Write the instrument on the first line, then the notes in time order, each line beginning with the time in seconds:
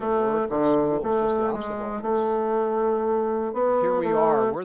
bassoon
0.00 A3
0.49 D3
1.03 A3
1.53 G#3
2.01 A3
3.53 B3
4.02 A3